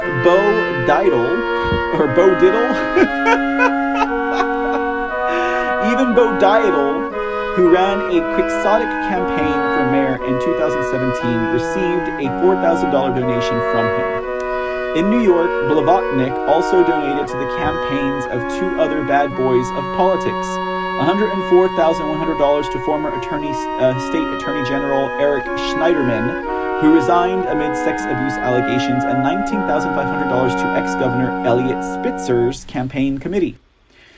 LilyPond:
<<
  \new Staff \with { instrumentName = "flute" } { \time 4/4 \tempo 4 = 59 c''4 cis''4 dis''4 f''4 | fis''4 dis''4 cis''4 dis''4 | e''8 gis''8 fis''4 dis''4 gis''4 | fis''4 e''4 dis''4 cis''4 |
fis''4 gis''2 ais''4~ | ais''1 | gis''2 fis''2 | f''4 fis''2. | }
  \new Staff \with { instrumentName = "oboe" } { \time 4/4 a'4 ais'4 gis'2 | fis'2. b'8 ais'8 | b'4 cis''4 b'2 | ais'4 cis''4 b'4 ais'8 b'8 |
ais'4 dis''4 cis''2~ | cis''2. dis''4~ | dis''4 cis''8 b'8 ais'4 gis'4~ | gis'4 ais'2. | }
  \new Staff \with { instrumentName = "clarinet" } { \time 4/4 f'2 dis'4 cis'4~ | cis'4 b4 cis'4 gis'8 fis'8 | e'8 dis'8 cis'4 fis'4 e'8 dis'8 | cis'4 fis'2.~ |
fis'2 f'4 fis'4~ | fis'1~ | fis'4 f'4 fis'4 dis'4 | cis'1 | }
  \new Staff \with { instrumentName = "bassoon" } { \time 4/4 f4 ais4 c'4 cis'4 | ais4 b4 ais4 gis4~ | gis4 ais4 b4 e4 | fis4 ais4 b4 ais4 |
dis'4 b4 cis'4 fis4~ | fis2 fis'8 f'8 dis'8 cis'8 | b4 cis'4 dis'8 ais8 b8 gis8 | cis'8 cis8 fis2. | }
>>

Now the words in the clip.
Bo Diddle, or Bo Diddle, even Bo Diddle, who ran a quixotic campaign for mayor in 2017, received a $4,000 donation from him. In New York, Blavatnik also donated to the campaigns of two other bad boys of politics. $104,100 to former attorney, uh, State Attorney General Eric Schneiderman, who resigned amid sex abuse allegations, and $19,500 to ex Governor Eliot Spitzer's campaign committee.